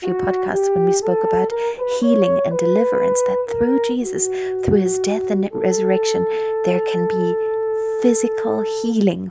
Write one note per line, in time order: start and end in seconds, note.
0.02 0.51 F#4
0.51 1.01 G4
1.01 1.49 A4
1.49 1.74 A#4
1.77 2.01 B4
2.01 2.50 C#5
2.50 3.47 B4
3.47 3.97 A#4
4.01 5.50 F#4
5.50 9.00 A4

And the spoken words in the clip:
few podcasts when we spoke about healing and deliverance, that through Jesus, through his death and resurrection, there can be physical healing